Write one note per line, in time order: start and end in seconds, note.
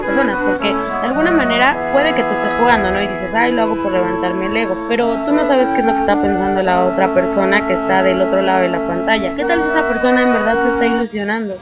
0.00 0.31 C#4
0.00 0.32 E4
0.00 0.28 G#4
0.00 0.57 B4
0.31 0.58 B3
0.31 0.56 D4
0.31 0.58 F#4
0.56 0.86 A3
0.56 0.83 C#4
0.56 1.12 E4
0.56 1.12 C#5
0.86 1.13 G#3
0.86 1.14 B3
1.12 1.68 F#3
1.12 1.70 A3
1.12 1.67 F#4
1.12 1.67 D#5
1.68 3.89 E3
1.68 3.34 B3
1.68 3.89 G#4
1.68 3.30 E5
3.30 4.99 E4
3.30 3.85 B4
3.85 5.27 A3
3.85 9.40 A4
3.85 4.95 C#5
4.99 5.26 C#4
4.99 5.53 E5
5.26 5.53 B3
5.26 5.54 D4
5.53 5.81 C#4
5.53 5.81 E4
5.53 6.08 G5
5.81 6.07 A3
5.81 6.08 C#4
6.07 6.62 D4
6.07 6.63 D4
6.07 6.63 F#5
6.63 9.37 A3
6.63 9.94 C#4
6.63 9.38 E5
9.37 9.93 A#3
9.37 11.04 F#4
9.37 9.65 F#5
9.67 9.94 E5
9.94 10.49 B3
9.94 10.48 B3
9.94 10.49 D#5
10.48 11.03 A#3
10.48 11.04 C#4
10.48 11.04 F#5